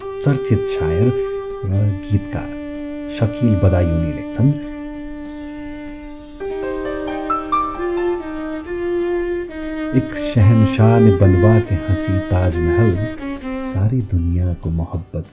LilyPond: \new Staff \with { instrumentName = "viola" } { \time 4/4 \tempo 4 = 139 g'1 | d'1~ | d'1~ | d'2. dis'4~ |
dis'2 f'4 dis'4 | f'2 dis'4. d'8 | c'4 g'4 f'4 dis'4~ | dis'4 f'4 dis'8 cis'8 c'4 | }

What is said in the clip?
चर्चित शायर गीतकार शकील बदायूनी लेख्छन् एक शहनशाह ने बनवा के हँसी ताजमहल सारी दुनिया को मोहब्बत